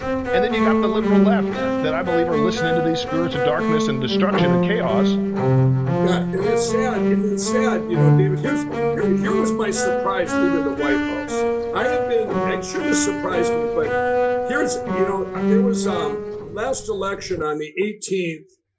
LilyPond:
\new Staff \with { instrumentName = "double bass" } { \time 4/4 \tempo 4 = 117 c'8 b8 a4 g4 c'4 | b8 a8 b4 c'8 b8 a4 | g8 f4 g4 c4 f8~ | f8 ais8 a8 g4 a4 d8~ |
d8 d'8 ais8 g8 a4 b4 | cis'4 d'4 ais4 b4 | fis4 d'4 ais4 b4~ | b4 fis4 g4 gis4 | }